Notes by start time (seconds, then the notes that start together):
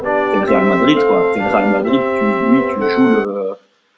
0.00 B3 D4 G4 D5
0.47 C4 E5
0.91 A3 A4 F5
1.38 D4 G4
1.45 B3
1.83 C4 E5
2.55 B3
2.78 A3 A4 F#5